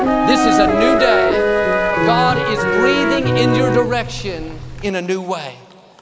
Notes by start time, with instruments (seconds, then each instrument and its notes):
0.00 tuba C4, trumpet D#5, flute G#5
0.07 cello D#4
0.36 flute F#5
0.67 tuba C#4, cello E4, trumpet G#4, flute E5
0.97 cello F#4, trumpet A#4
1.31 tuba G#3, cello G#4, trumpet B4, flute D#5
1.63 tuba F#3
1.93 tuba E3, flute C#5
2.29 tuba C#3
2.56 tuba F#3, cello F#4, trumpet A#4
2.90 cello E4
3.21 tuba B2, cello D#4, trumpet F#4, flute B4